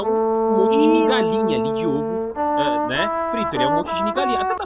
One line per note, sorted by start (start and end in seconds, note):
0.00 2.35 A3
2.35 2.94 D4
2.95 3.54 E4
3.54 3.83 D4
3.86 4.15 E4
4.15 4.58 F#4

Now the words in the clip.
um monte de migalhinha ali de ovo é, né, frito, ele é um monte de migalhinha. Até dá